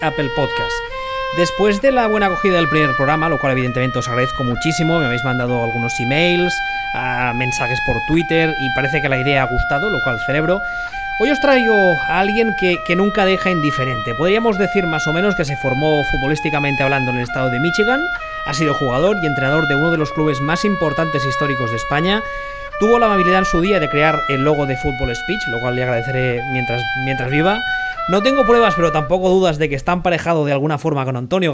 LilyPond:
\new Staff \with { instrumentName = "oboe" } { \time 4/4 \tempo 4 = 66 ais'4 c''4 d''2 | dis''4 f''4 g''2 | gis''4 g''4 f''2 | g''2 dis''2 |
f''4 g''4 gis''4 f''4 | dis''4 f''4 cis''2~ | cis''4 d''4 e''4 fis''4~ | fis''4 g''4 fis''8. e''16 d''4 | }